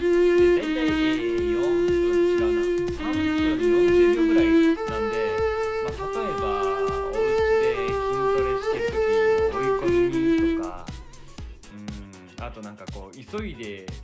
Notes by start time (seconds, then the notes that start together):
0.00 F4
0.61 D#4
1.18 F4
2.99 D#4
3.59 F4
4.16 E4
4.76 A4
5.98 G4
7.14 A4
7.73 G4
8.62 A4
8.78 A#4
8.92 A4
9.52 G4
9.82 F4
10.11 E4